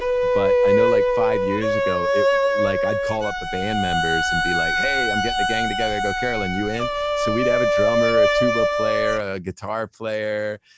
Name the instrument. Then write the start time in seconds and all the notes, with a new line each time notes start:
violin
0.00 B4
1.60 C#5
3.20 F#5
6.79 D5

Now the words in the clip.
but i know like five years ago it like i'd call up the band members and be like hey i'm getting a gang together. To go Carolyn, you in? So we'd have a drummer a tuba player a guitar player